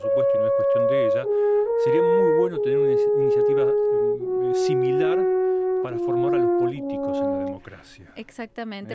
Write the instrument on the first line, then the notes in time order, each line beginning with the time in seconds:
horn
0.00 C#5
1.23 G#4
1.65 A#4
2.52 G#4
4.19 F#4
5.89 F4
6.74 C#4